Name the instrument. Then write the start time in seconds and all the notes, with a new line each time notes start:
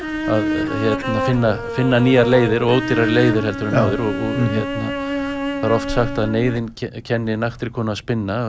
cello
0.00 D#4
0.67 C#4
1.01 C4
1.34 A#3
2.69 D#4
3.35 C#4